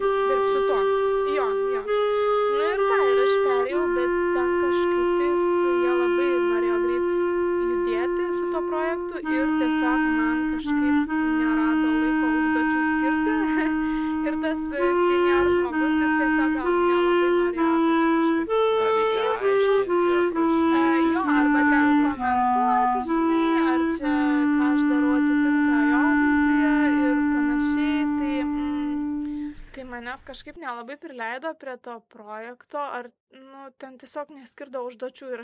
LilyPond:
\new Staff \with { instrumentName = "clarinet" } { \time 4/4 \tempo 4 = 65 g'2 gis'4 g'4 | f'1~ | f'2 dis'4. d'8 | dis'1 |
f'4 dis'4 f'4 e'4 | a'4 g'8 f'8 e'4 d'4 | b4 e'4 d'2~ | d'1 | }